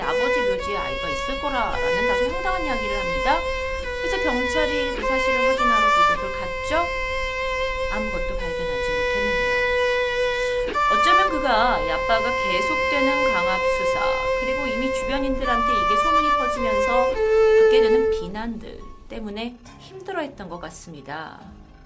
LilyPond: \new Staff \with { instrumentName = "viola" } { \time 4/4 \tempo 4 = 105 b'4 cis''2 b'4 | c''2~ c''8. b'4~ b'16~ | b'8. c''4 d''4 c''4~ c''16~ | c''2~ c''8. b'4~ b'16~ |
b'2~ b'8. d''4 c''16~ | c''1~ | c''2. d''4~ | d''4 c''4 a'2 | }